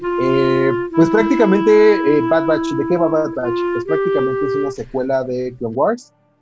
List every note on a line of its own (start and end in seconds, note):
0.00 0.90 F4
0.90 3.38 E4
3.40 3.85 F4
3.85 4.75 G4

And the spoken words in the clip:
Eh, pues prácticamente eh, Bad Batch, ¿de qué va Bad Batch? Pues prácticamente es una secuela de Clone Wars.